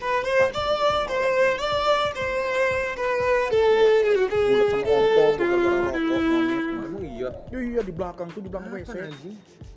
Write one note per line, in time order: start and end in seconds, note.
0.00 0.24 B4
0.24 0.51 C5
0.53 1.07 D5
1.08 1.58 C5
1.58 2.12 D5
2.15 2.96 C5
2.96 3.50 B4
3.50 4.03 A4
4.03 4.14 G#4
4.14 4.28 F#4
4.29 4.84 G#4
4.85 5.38 A4
5.38 5.92 F4
5.92 7.00 E4